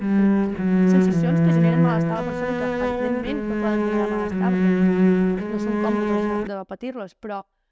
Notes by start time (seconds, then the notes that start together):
0.00 G3
0.57 F#3
1.11 E3
2.16 B3
3.25 G#3
4.31 F#3
5.39 G#3